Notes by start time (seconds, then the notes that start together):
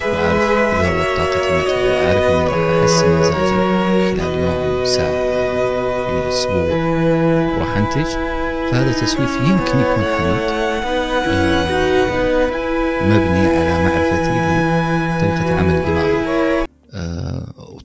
0.00 G#3 G#4 B4 E5
0.83 A#3 F#4 C#5
1.65 B3 D#5
2.10 B4
2.47 E3 G#4 C#5
3.31 F#3 F#4 A#4
4.18 B2 B4 D#5
6.66 E3 E4 G#5
7.49 E4
8.76 D#4
9.15 C#4 C#5
9.58 B3
9.99 A3 F#5
10.82 B3 D#4 B4
11.23 C#4 E4
11.68 D#4 F#4
12.08 B3 D#4
12.49 E4 G#5
14.18 E3
15.42 F#4
15.82 E4 G#4
16.23 A#4 C#5